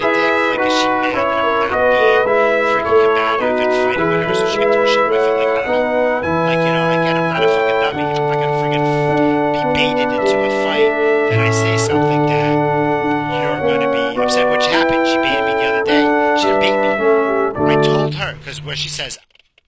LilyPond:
<<
  \new Staff \with { instrumentName = "trumpet" } { \time 4/4 \tempo 4 = 106 e''4 b'4 cis''4 dis''4 | e''4 cis''4 b'2 | e''4 fis''2 gis''4~ | gis''4 g''4 fis''2~ |
fis''2 e''2~ | e''4 fis''2.~ | fis''4 d''4 g''2 | fis''4 e''2 d''4 | }
  \new Staff \with { instrumentName = "horn" } { \time 4/4 b'2~ b'8 ais'8 b'4~ | b'4 a'4 fis'4 gis'8 a'8 | b'4 cis''4 b'2~ | b'4 cis''4 a'2~ |
a'4 b'2 a'4~ | a'2.~ a'8 b'8 | cis''4 b'2 a'4~ | a'4 b'4 a'8 g'8 fis'4 | }
  \new Staff \with { instrumentName = "trombone" } { \time 4/4 gis'4 fis'4 e'4 fis'4 | e'2 dis'4 e'4~ | e'2 dis'4 e'4~ | e'2 d'2~ |
d'1 | cis'4 d'2. | cis'4 fis'4 e'2 | d'2 cis'4 a4 | }
  \new Staff \with { instrumentName = "tuba" } { \time 4/4 e'4 dis'4 cis'4 b8 a8 | gis4 a4 b4 e8 fis8 | gis4 a4 b4 e4~ | e4 a4 d2 |
d'4 b4 g4 a4 | a,4 d2 d'4 | ais4 b4 e'4 cis'4 | d'4 g4 a4 d4 | }
>>